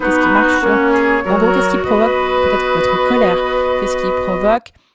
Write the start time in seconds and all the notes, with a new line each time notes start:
0.00 B3 D#4 F#4 B4
0.61 A#3 C#4 C#5
0.92 G#4
1.24 F#3 F#4 A#4
1.83 B3 B4 D#5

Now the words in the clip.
Qu'est-ce qui marche sur, en gros, qu'est-ce qui provoque peut-être votre colère? Qu'est-ce qui provoque